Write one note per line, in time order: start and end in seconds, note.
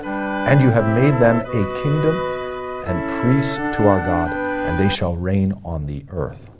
0.00 0.73 G3
0.00 0.71 D4
0.00 0.72 B4
0.00 0.75 G5
0.72 1.44 C4
0.72 1.43 E4
0.72 1.10 G4
0.72 1.45 E5
1.10 1.43 A4
1.43 2.86 B3
1.43 2.84 F#4
1.43 2.84 B4
1.43 2.85 D#5
2.84 3.57 C#4
2.84 3.55 E4
2.84 4.26 A4
2.84 3.55 E5
3.55 4.27 D4
3.55 4.95 D4
3.55 4.25 F#5
4.25 4.95 B3
4.25 4.95 B4
4.25 4.95 G5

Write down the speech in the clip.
And you have made them a kingdom and priests to our God, and they shall reign on the earth.